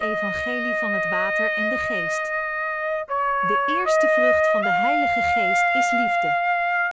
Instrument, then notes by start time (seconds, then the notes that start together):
trumpet
0.00 D#5
3.08 C#5
3.85 D#5
4.62 F5